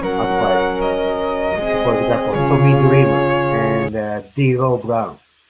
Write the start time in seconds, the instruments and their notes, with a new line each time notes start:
0.00 double bass F#3, horn C#4, flute A#4, violin F#5
0.81 violin D#5
1.56 double bass G#3, horn C4, flute G#4
2.33 double bass C#3, horn F4, violin C#5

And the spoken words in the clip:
advice. So, for example, Tommy Dreamer and uh, D'Lo Brown